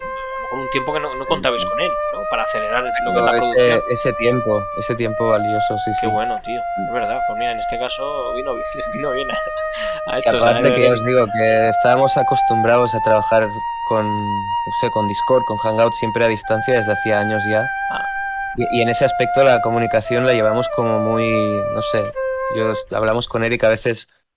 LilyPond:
\new Staff \with { instrumentName = "flute" } { \time 4/4 \tempo 4 = 84 c''2 d''4 dis''4 | f''4 d''2 dis''8 f''8 | fis''4 f''2 dis''4~ | dis''2.~ dis''8. f''16~ |
f''8. g''4 a''4 ais''4~ ais''16~ | ais''2. g''4~ | g''2 f''2 | e''4 d''2 c''4 | }